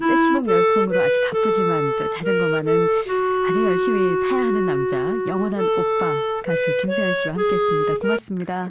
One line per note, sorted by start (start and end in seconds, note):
0.00 0.41 E4
0.45 0.89 A4
0.89 1.31 B4
1.31 2.19 A4
2.22 2.63 A#4
2.63 3.05 A4
3.05 5.56 F#4
5.56 6.43 A4
6.45 6.87 B4
6.87 7.31 C#5
7.35 8.00 G#4
8.01 8.19 A#4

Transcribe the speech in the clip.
세시봉 열풍으로 아주 바쁘지만 또 자전거만은 아주 열심히 타야 하는 남자, 영원한 오빠 가수 김세현 씨와 함께했습니다. 고맙습니다.